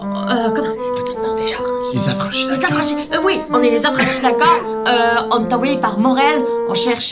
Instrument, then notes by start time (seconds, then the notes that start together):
bassoon
0.00 G3
0.37 A3
0.74 B3
1.13 A3
1.55 B3
1.93 G3
2.30 C4
2.66 D4
3.09 D#4
3.47 D4
3.84 C4
4.22 A#3
4.60 A3
5.39 F3
6.16 A#3